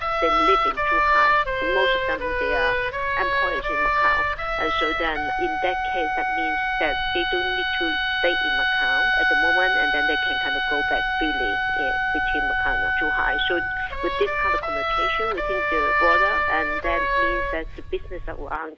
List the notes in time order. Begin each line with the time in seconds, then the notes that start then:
0.00 E5
0.76 D5
1.45 C5
2.20 B4
2.92 C#5
3.63 D5
4.37 E5
5.14 F#5
13.91 C#5
14.25 D5
14.61 E5
15.36 D5
16.82 C#5